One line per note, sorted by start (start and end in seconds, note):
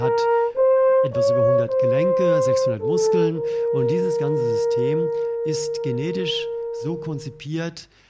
0.00 0.54 A#4
0.55 1.10 C5
1.11 1.67 C#5
1.67 2.78 C5
2.79 3.34 A4
3.34 7.47 A#4